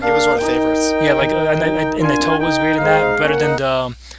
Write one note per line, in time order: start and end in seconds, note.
0.00 0.40 A#3
0.00 0.40 D4
0.00 2.80 A#4
0.00 0.38 F5
0.38 1.18 D#4
0.38 2.00 D#4
0.38 1.98 G5
1.18 1.58 D#3
1.63 2.01 D#4
2.00 2.38 D4
2.00 2.40 F4
2.00 2.40 G#5
2.38 2.78 D#4
2.38 3.20 D#4
2.38 2.77 G5
2.77 3.21 G#3
2.77 3.20 C5
2.77 3.27 F5
3.20 3.58 A#3
3.20 3.40 C#4
3.20 3.58 A#4
3.31 3.58 F#5
3.41 3.58 D#4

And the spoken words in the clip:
He was one of favorites. Yeah, like uh, and I, I, and the Toad was great in that, better than the um,